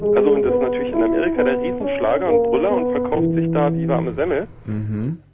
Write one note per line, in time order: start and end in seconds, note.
0.00 0.45 G#3
0.46 0.91 B3
0.92 1.36 E4
1.36 1.80 B3
1.80 2.25 C#4
2.28 2.68 A#3
2.68 3.13 B3
3.14 4.04 E3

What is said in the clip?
Also und das ist natürlich in Amerika der Riesenschlager und Brüller und verkauft sich da wie warme Semmel. Mhm.